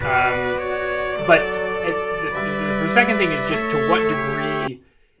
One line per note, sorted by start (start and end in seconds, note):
0.00 1.17 B3
0.00 1.17 F#4
0.00 0.58 B4
0.00 2.34 D5
0.58 1.17 C#5
1.17 2.34 F#3
1.17 2.31 A4
1.17 3.53 D5
2.31 3.51 G3
2.31 3.49 B4
2.31 4.68 E5
3.51 4.68 A3
3.51 4.10 A4
3.51 4.68 C#5
4.12 4.68 G4